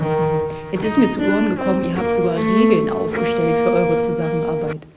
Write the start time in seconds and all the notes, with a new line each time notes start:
0.00 D#3
0.82 D#4
1.19 D4
1.57 C4
1.97 A#3
2.36 A3
3.16 A#3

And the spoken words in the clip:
Mhm. Jetzt ist mir zu Ohren gekommen, ihr habt sogar Regeln aufgestellt für eure Zusammenarbeit.